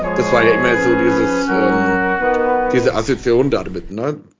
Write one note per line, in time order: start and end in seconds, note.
0.00 1.45 F3
0.00 0.72 G#3
0.00 1.46 G#4
0.00 0.73 C#5
0.73 2.17 C#4
0.73 1.45 B4
1.46 2.19 F#3
1.46 2.90 F#4
1.46 2.19 A#4
2.17 2.92 D#3
2.17 2.90 B3
2.17 2.91 B4